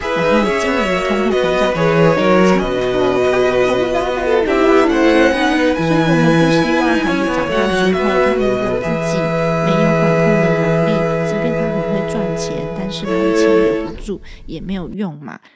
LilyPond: <<
  \new Staff \with { instrumentName = "violin" } { \time 4/4 \tempo 4 = 138 e''2. dis''4 | cis''2 dis''2~ | dis''2~ dis''16 e''4 fis''8.~ | fis''4~ fis''16 gis''2~ gis''8.~ |
gis''4~ gis''16 fis''4 e''4 dis''8.~ | dis''16 e''2.~ e''8.~ | e''1~ | e''2 cis''2 | }
  \new Staff \with { instrumentName = "violin" } { \time 4/4 b'4 cis''2 b'4~ | b'4 ais'4 b'2~ | b'4.~ b'16 a'8 g'4 c''8.~ | c''16 b'2.~ b'8.~ |
b'16 cis''2 b'4.~ b'16~ | b'1~ | b'1~ | b'2 a'2 | }
  \new Staff \with { instrumentName = "viola" } { \time 4/4 gis'2 fis'2 | gis'4 fis'2.~ | fis'2~ fis'16 e'4.~ e'16~ | e'16 dis'4 e'2~ e'8.~ |
e'4~ e'16 fis'2~ fis'8 gis'16 | a'16 gis'2.~ gis'8.~ | gis'1~ | gis'2 e'2 | }
  \new Staff \with { instrumentName = "cello" } { \time 4/4 e'8 dis'8 cis'8 b8 ais4 b4 | e4 fis4 b,2~ | b,4~ b,16 b4 c'8 b8 a8.~ | a16 b4 e2 e'8 dis'16~ |
dis'16 cis'8 b8 a8 fis8 b4 b,8.~ | b,16 e2.~ e8.~ | e1~ | e2 a2 | }
>>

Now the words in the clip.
然后今年的通货膨胀非常可怕，我不知道大家有没有感觉。所以我们不希望孩子长大之后，他如果自己没有管控的能力，即便他很会赚钱，但是他的钱留不住也没有用嘛。